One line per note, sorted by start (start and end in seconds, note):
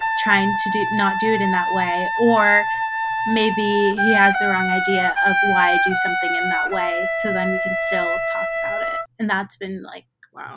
0.00 3.95 A5
3.96 4.34 G5
4.34 5.13 F#5
5.15 5.90 G5
5.90 6.69 F#5
6.70 9.06 E5